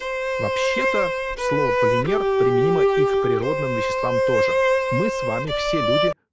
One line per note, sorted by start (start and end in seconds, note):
0.00 1.36 C5
1.36 2.05 B4
2.05 3.42 G4
3.42 5.47 C5
5.48 6.13 D5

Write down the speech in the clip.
Вообще-то слово «полимер» применимо и к природным веществам тоже. Мы с вами, все люди,